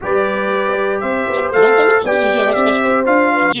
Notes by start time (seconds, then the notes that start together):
0.01 G3 G4 B4 D5
1.00 C4 C5 E5
1.28 B3
1.51 A3 A4 F5
2.03 B3 G4 D5 G5
2.53 C4 E5
2.82 C5
3.05 D4 F4 F5
3.33 B4